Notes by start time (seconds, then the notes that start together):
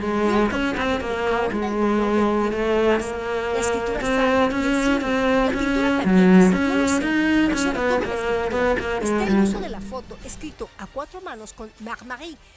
0.00 G#3
0.50 C#4
0.77 C4
1.00 A#3
1.52 G#3
2.52 A3
3.00 A#3
4.01 C4
4.50 C#4
5.01 C4
5.53 C#4
6.04 F#3
6.52 C#4
7.01 D#4
7.53 C#4
7.75 B3
8.04 A#3
8.51 B3
8.79 A#3
9.02 G#3
9.28 G3